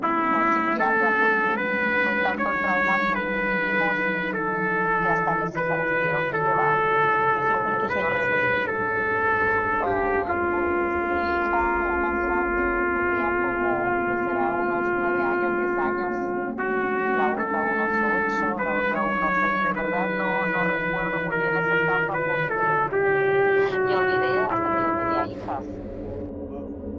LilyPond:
\new Staff \with { instrumentName = "trumpet" } { \time 4/4 \tempo 4 = 76 e'4 a'4 b'4 cis''4 | b'4. a'4. b'4 | a'2 b'4 a'4~ | a'8 g'8 f'2.~ |
f'1~ | f'4 fis'4 a'4. b'8 | cis''4 b'2 ais'4 | b'8 a'8 g'4 fis'4 e'4 | }